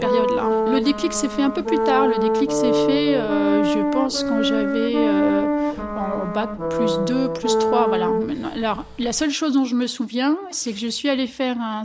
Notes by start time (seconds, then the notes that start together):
0.00 B3
0.40 A3
0.82 G#3
1.64 A3
2.45 D3
3.26 D4
4.12 C#4
4.91 D4
5.76 G#3
6.57 E3
7.42 A3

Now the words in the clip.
période-là. Le déclic s'est fait un peu plus tard. Le déclic s'est fait, euh, je pense, quand j'avais euh, en bac plus 2, plus 3, voilà. Alors, la seule chose dont je me souviens, c'est que je suis allée faire un